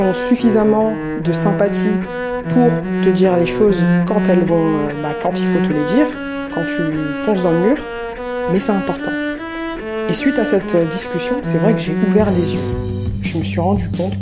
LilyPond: \new Staff \with { instrumentName = "cello" } { \time 4/4 \tempo 4 = 147 b4 b,8 cis8 dis4 e4 | fis4 b4 e4 fis4 | b,4 f4 fis4 gis4 | ais4 fis4 b4 cis'4 |
d'4 cis'4 b4 ais4 | b4 cis'4 d'4 e'4 | a4 d'4 gis8 ais8 b4 | e4 fis4 b,2 | }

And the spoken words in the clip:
ont suffisamment de sympathie pour te dire les choses quand elles vont, euh, bah, quand il faut te les dire, quand tu fonces dans le mur, mais c'est important. Et suite à cette discussion, c'est vrai que j'ai ouvert les yeux. Je me suis rendu compte